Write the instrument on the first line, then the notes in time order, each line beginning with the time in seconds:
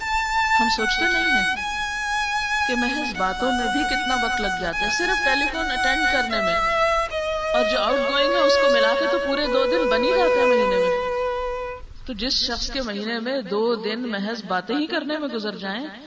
violin
0.00 A5
0.78 F#5
1.56 G#5
3.14 F#5
4.72 G#5
5.53 F#5
6.29 E5
7.10 D#5
7.88 C#5
9.43 B4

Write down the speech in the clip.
ہم سوچتے نہیں ہیں کہ محض باتوں میں بھی کتنا وقت لگ جاتا ہے۔ صرف ٹیلی فون اٹینڈ کرنے میں اور جو آؤٹ گوئنگ ہے، اس کو ملا کے تو پورے دو دن بن ہی جاتے ہیں مہینے میں۔ تو جس شخص کے مہینے میں دو دن محض باتیں ہی کرنے میں گزر جائیں،